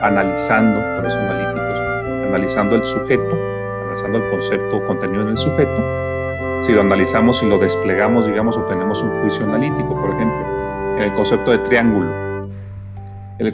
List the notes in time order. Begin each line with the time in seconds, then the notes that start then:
0.00 D4 A4 D5 F5
0.51 C4
1.01 B3 G4 G5
1.55 F5
2.02 C4 C5 E5
3.07 G3 B4 D5
5.34 C3 C5 E5
6.36 C4 G4
6.87 B3
7.39 A3 A4
7.89 G3 B3
8.39 F#3 A3 D5
8.90 E3 G4
9.40 D3 D4 F#4
9.95 C5
10.43 G3 G4 B4